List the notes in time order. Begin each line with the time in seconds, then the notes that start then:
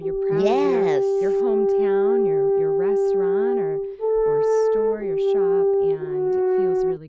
0.00 G4
3.99 A4
4.99 G4
5.99 F#4